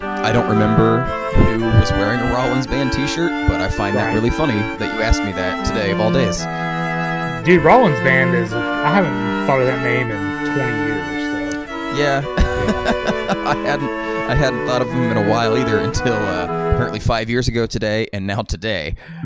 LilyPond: <<
  \new Staff \with { instrumentName = "violin" } { \time 4/4 \tempo 4 = 113 g'2 c''4 d''4 | e''8 f''8 g''4 f''4 a''4 | g''4 f''4 e''4 d''4 | e''2 c''2 |
d''4 e''2 fis''4~ | fis''2 e''4 d''4~ | d''2 cis''4 b'4~ | b'4 a'4 b'8. a'16 gis'4 | }
  \new Staff \with { instrumentName = "oboe" } { \time 4/4 d'4 e'4. a'8 g'4~ | g'4 a'2.~ | a'1 | gis'2 a'2 |
f'4 ais'4 a'2~ | a'2 ais'4 b'4~ | b'2 a'2 | gis'4 e'4 fis'4 e'4 | }
  \new Staff \with { instrumentName = "clarinet" } { \time 4/4 b2 a8 f'8 e'8 d'8 | c'8 d'8 e'4 d'4 f'8 d'8 | e'4 d'4 c'4 f'4 | b2 e'4 f'4 |
d'2 cis'4 d'4~ | d'2 e'4 fis'4~ | fis'4 e'2 fis'4 | e'8 d'8 cis'4 b2 | }
  \new Staff \with { instrumentName = "cello" } { \time 4/4 g8 fis8 e4 a4 b4 | c'4 cis'4 d'2 | cis'4 d'4 a8 g8 f4 | e2 a4 f4 |
ais8 a8 g4 a4 d4~ | d4 d'4 cis'4 b4~ | b8 a8 gis4 a4 d4 | e4 a4 dis4 e4 | }
>>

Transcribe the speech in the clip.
I don't remember who was wearing a Rollins band T-shirt, but I find right. that really funny that you asked me that today of all days. Dude, Rollins band is I haven't thought of that name in twenty years, so yeah, yeah. I hadn't I hadn't thought of them in a while either until uh, apparently five years ago today, and now today.